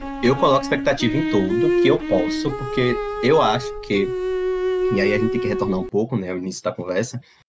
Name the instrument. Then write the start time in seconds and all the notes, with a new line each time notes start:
viola
0.00 C#4
1.00 D#4
1.48 F4
2.00 D#4
2.47 G#4
3.93 F#4